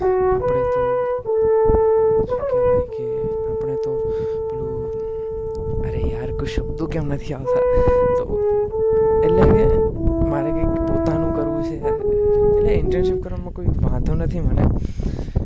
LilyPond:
\new Staff \with { instrumentName = "horn" } { \time 4/4 \tempo 4 = 145 fis'4 b'2 a'4~ | a'4. b'16 cis''16 b'4 a'4~ | a'1~ | a'1~ |
a'2 b'2 | gis'4 a'2. | e'1~ | e'8 a'8 gis'2 fis'4 | }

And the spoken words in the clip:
આપણે તો, શું કહેવાય કે આપણે તો પેલું, અરે યાર, કોઈ શબ્દો કેમ નથી આવતા? તો એટલે કે મારે કંઈક પોતાનું કરવું છે. એટલે ઇન્ટર્નશીપ કરવામાં કોઈ વાંધો નથી મને.